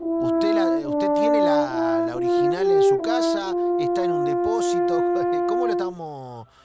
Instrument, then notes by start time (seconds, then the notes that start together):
horn
0.00 E4
0.83 D4
1.68 E4
2.14 F4
2.56 G4
2.98 E4
3.41 F4